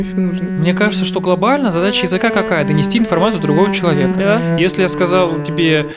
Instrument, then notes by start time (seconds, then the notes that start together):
cello
0.00 F#3
1.69 B3
2.12 A3
2.55 G3
3.00 A3
3.38 G3
3.78 F#3
4.23 E3
4.64 D3